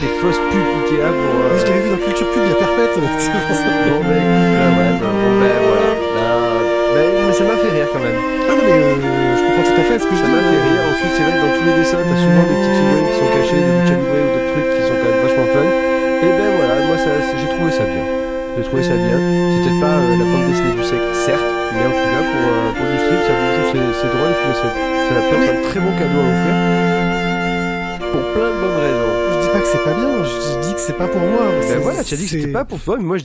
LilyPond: <<
  \new Staff \with { instrumentName = "violin" } { \time 4/4 \tempo 4 = 60 ais'4 c''4 d''4 g''4 | f''4 dis''4 d''2 | c''4 f''4 g''2 | a''2 g''2~ |
g''2~ g''8. a''4~ a''16~ | a''8. g''2 f''4 g''16~ | g''4.~ g''16 f''2~ f''16 | d''2. c''4 | }
  \new Staff \with { instrumentName = "violin" } { \time 4/4 f'2 ais'2 | a'4 ais'2. | c''4 ais'4 g'4 c''4~ | c''1~ |
c''1~ | c''16 d''16 e''16 d''4 c''8 ais'8 a'4 d''16~ | d''8. c''4 a'2~ a'16 | f'1 | }
  \new Staff \with { instrumentName = "viola" } { \time 4/4 d'4 c'8 f'4. dis'8 d'8 | c'4 g'4 f'2 | dis'4 f'4 e'2 | f'2 e'2~ |
e'2~ e'8. f'4~ f'16~ | f'4.~ f'16 e'4 f'4~ f'16~ | f'8. e'4 c'2~ c'16 | ais2. c'4 | }
  \new Staff \with { instrumentName = "cello" } { \time 4/4 ais4 a4 ais4 dis4 | f4 g8 a8 ais2 | c'4 d'4 e'4 c'4 | f8 g8 a8 f8 c'2~ |
c'2~ c'8. f4~ f16~ | f8. ais4 c'4 d'8 c'8 ais16~ | ais8. c'4 f2~ f16 | ais2. a4 | }
>>